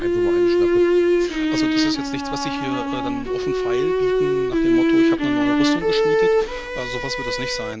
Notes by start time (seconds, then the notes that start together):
0.00 F4
1.29 D#4
1.94 C#4
3.25 F#4
4.52 E4
5.19 D4
5.81 A4
6.47 B4